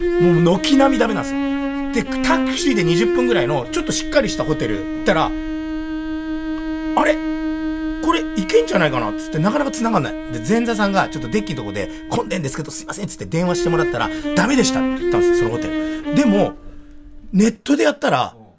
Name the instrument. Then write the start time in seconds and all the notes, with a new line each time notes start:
viola
0.00 F4
0.55 D#4
1.05 C#4
2.05 C4
2.58 F4
3.63 D#4
13.45 F4
13.97 D#4
14.22 D4
14.50 C4
15.00 F4
15.51 D#4
16.03 D4